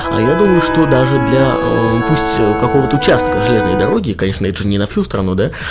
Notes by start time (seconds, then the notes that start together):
0.00 E4 B4 G#5
0.51 D#4
1.01 C#4 C#5
1.49 B3
1.98 A3 F#5
2.97 B3 D#4 B4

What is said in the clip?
А я думаю, что даже для, пусть какого-то участка железной дороги, конечно, это же не на всю страну, да,